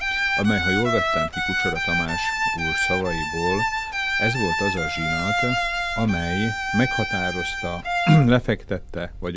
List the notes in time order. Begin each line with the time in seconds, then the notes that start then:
0.00 G5
0.44 F#5
0.84 E5
1.32 F#5
1.74 G5
2.08 A5
2.58 G5
3.05 A5
3.92 G5
4.34 A5
4.76 F5
6.08 G5
7.84 F5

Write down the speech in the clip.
amely, ha jól vettem ki Kucsora Tamás úr szavaiból, ez volt az a zsinat, amely meghatározta, lefektette, vagy